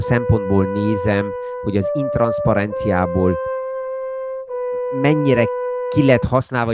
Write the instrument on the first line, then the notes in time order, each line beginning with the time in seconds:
horn
0.00 B4
1.80 D5
2.69 C5
4.48 B4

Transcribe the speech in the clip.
szempontból nézem, hogy az intranszparenciából mennyire ki lett használva,